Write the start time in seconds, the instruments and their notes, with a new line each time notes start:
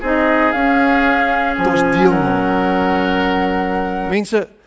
0.00 bassoon C4, clarinet D#4, oboe G#4, flute D#5
0.51 bassoon C#4, clarinet C#4, flute F5
1.57 bassoon F3, flute G#5
2.09 bassoon F#3, oboe A#4, flute F#5